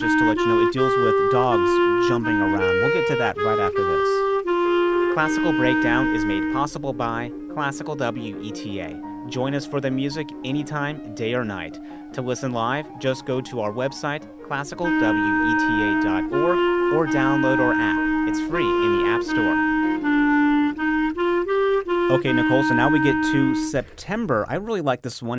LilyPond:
\new Staff \with { instrumentName = "clarinet" } { \time 4/4 \tempo 4 = 81 dis'8 f'8 g'4 f'4 dis'8 ais'8~ | ais'8 gis'8 g'4 f'4 dis'4~ | dis'4 d'2.~ | d'1~ |
d'1 | dis'2 f'4 dis'4~ | dis'4 f'4 dis'4 d'4 | dis'8 f'8 g'8 f'8 dis'2 | }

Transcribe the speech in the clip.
just to let you know it deals with dogs jumping around. We'll get to that right after this. Classical Breakdown is made possible by Classical WETA. Join us for the music anytime, day or night. To listen live, just go to our website, classicalweta.org, or download our app. It's free in the App Store. Okay, Nicole, so now we get to September. I really like this one.